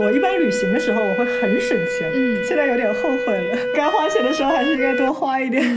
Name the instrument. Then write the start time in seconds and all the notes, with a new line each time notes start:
clarinet
0.00 B4
3.82 D#5
4.47 C#5
4.77 B4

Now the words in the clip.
我一般旅行的时候我会很省钱，嗯 现在有点后悔了。该花钱的时候还是应该多花一点。